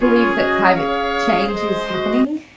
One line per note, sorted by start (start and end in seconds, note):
0.00 1.52 C#4
0.00 0.35 F4
0.00 0.75 G#4
0.00 0.36 C#5
0.35 0.73 F#4
0.35 0.74 D#5
0.74 1.89 G#4
0.74 1.47 C#5
0.74 1.50 F5
1.47 2.25 G#3
1.47 2.23 C5
1.47 2.25 D#5
1.89 2.25 F#4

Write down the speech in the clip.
believe that climate change is happening,